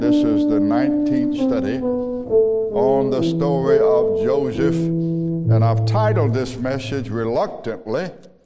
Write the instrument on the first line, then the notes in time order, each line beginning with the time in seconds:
tuba
0.00 D4
1.37 C4
1.80 B3
2.29 A3
2.70 G#3
3.16 E3
3.64 A3
4.55 E3
5.45 A2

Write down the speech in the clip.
This is the 19th study on the story of Joseph, and I've titled this message reluctantly